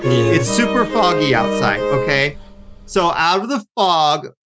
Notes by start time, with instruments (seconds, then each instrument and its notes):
0.00 bassoon C#3, viola F4, horn G#4, violin C#5
0.43 bassoon G3, viola D#4, horn A#4, violin D#5
0.87 bassoon G#3, horn G#4, violin C5
1.33 bassoon G3, horn A#4, violin D#5
1.74 bassoon G#3, horn G#4, violin C5